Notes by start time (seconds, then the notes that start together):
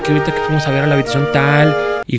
0.00 D#4 G4 A#4 G5
0.27 G#4
0.55 A#4 D#5
1.04 A#3 D5 F5
1.55 G#4